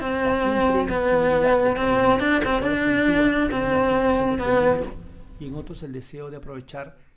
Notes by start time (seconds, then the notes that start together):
0.00 C4
0.89 B3
1.76 C4
2.19 D4
2.44 C4
2.62 D4
3.51 C4
4.38 B3